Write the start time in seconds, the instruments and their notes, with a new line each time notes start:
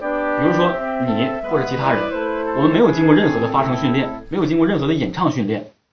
0.00 bassoon B3, clarinet D4, oboe G4, flute D5
0.67 bassoon C4, clarinet C4, flute E5
1.06 oboe A4
1.42 bassoon G#3, clarinet B3, oboe B4
1.79 clarinet E4, flute D5
2.10 bassoon A3, flute C5
2.45 oboe A4
2.80 bassoon E3, clarinet D4, oboe G#4, flute B4
3.17 clarinet C4, flute A4
3.52 bassoon A2, oboe E4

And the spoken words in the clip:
比如说你或者其他人，我们没有经过任何的发声训练，没有经过任何的演唱训练，